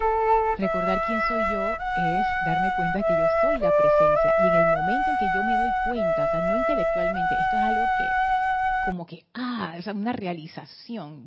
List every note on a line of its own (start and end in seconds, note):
0.00 0.56 A4
0.61 1.78 E5
1.78 2.97 F#5
2.98 3.58 E5
3.60 4.15 D5
4.15 4.75 E5
4.75 5.94 F#5
5.95 7.13 E5
7.13 8.91 F#5